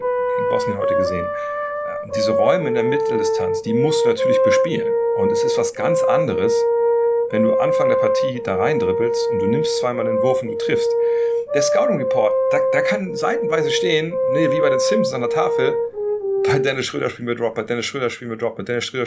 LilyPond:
\new Staff \with { instrumentName = "horn" } { \time 4/4 \tempo 4 = 115 b'4. cis''8 d''2 | cis''4 a'2 ais'4 | c''4 ais'2 c''4 | ais'2 c''2 |
ais'2. c''4 | ais'2 d''4 c''4~ | c''4 ais'2 c''4~ | c''4 ais'4. gis'8 g'4 | }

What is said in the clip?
gegen Bosnien heute gesehen. Äh, und diese Räume in der Mitteldistanz, die musst du natürlich bespielen. Und es ist was ganz anderes, wenn du Anfang der Partie da reindribbelst und du nimmst zweimal den Wurf und du triffst. Der Scouting Report, da, da kann seitenweise stehen, ne, wie bei den Sims an der Tafel, bei Dennis Schröder spielen wir Drop, bei Dennis Schröder spielen wir Drop, bei Dennis Schröder